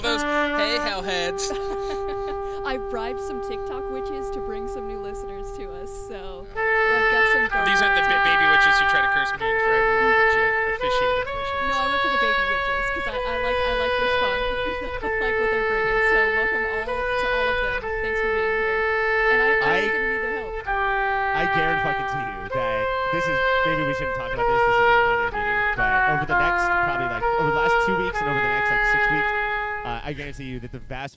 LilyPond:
\new Staff \with { instrumentName = "oboe" } { \time 4/4 \tempo 4 = 64 d'4 g'2.~ | g'2. a'4 | g'2 a'4. b'8 | cis''2 b'2 |
a'2 b'4 a'4~ | a'2 g'2 | c''2 ais'4 gis'8 fis'8 | f'4 ais'4 gis'2 | }